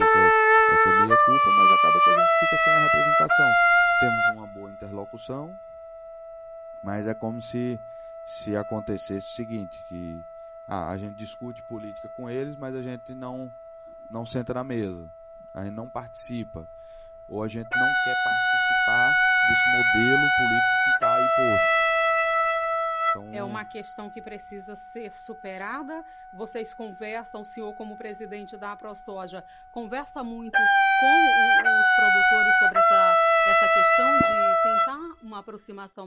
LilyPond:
\new Staff \with { instrumentName = "trumpet" } { \time 4/4 \tempo 4 = 55 a'4 d''4 e''4 f''4 | e''1~ | e''1~ | e''1~ |
e''16 fis''2. e''8.~ | e''4~ e''16 fis''2~ fis''8.~ | fis''1 | g''4 fis''4 e''2 | }